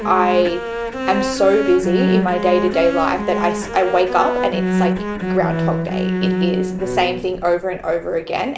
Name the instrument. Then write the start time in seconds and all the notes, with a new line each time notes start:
cello
0.00 G#3
0.47 A#3
0.92 C4
1.37 C#4
1.83 F#3
2.29 G#3
2.72 C#4
3.16 G#3
3.67 A#3
4.07 B3
4.51 F#3
4.97 G#3
5.20 F#3
5.40 E3
5.89 F#3
6.78 B2